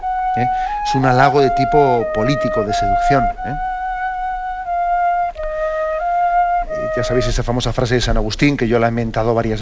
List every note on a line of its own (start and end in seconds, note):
0.00 0.66 F#5
0.66 0.99 G#5
1.00 1.33 F#5
1.34 1.99 F5
1.99 2.65 D#5
2.66 3.33 F5
3.35 4.65 F#5
4.65 5.31 F5
5.35 5.98 D#5
5.98 6.65 F5
6.66 7.32 D#5